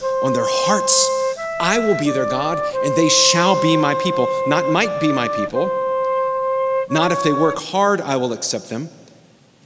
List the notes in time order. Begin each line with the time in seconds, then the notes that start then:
0.00 C5
1.35 E5
2.04 D5
2.72 C5
4.80 D5
5.52 C5
6.87 C#5